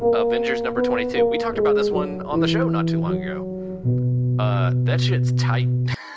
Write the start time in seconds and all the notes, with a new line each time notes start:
0.00 A#3
0.75 B3
1.14 A#3
1.55 G#3
1.92 F#3
2.32 E3
3.06 F#3
3.84 B2